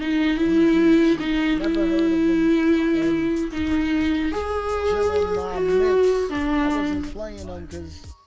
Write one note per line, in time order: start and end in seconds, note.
0.00 0.37 D#4
0.37 1.17 E4
1.19 1.59 D#4
1.61 3.51 E4
3.51 4.31 D#4
4.31 5.51 G#4
5.54 6.29 F#4
6.29 7.09 D4